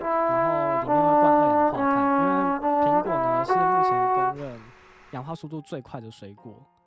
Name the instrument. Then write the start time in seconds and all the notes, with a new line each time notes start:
trombone
0.00 E4
0.86 D4
1.74 C#4
2.60 D4
3.05 E4
3.48 F#4